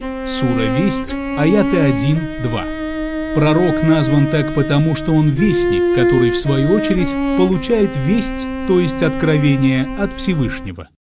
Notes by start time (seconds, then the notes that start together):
0.00 C4
1.08 C#4
2.14 D#4
5.36 F4
6.43 D#4
6.97 C#4
7.52 C4